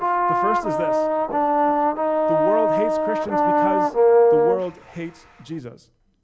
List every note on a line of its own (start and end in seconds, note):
0.00 0.63 F4
0.63 1.29 D#4
1.31 1.95 D4
1.95 3.27 D#4
3.28 3.92 D4
3.92 4.58 A#3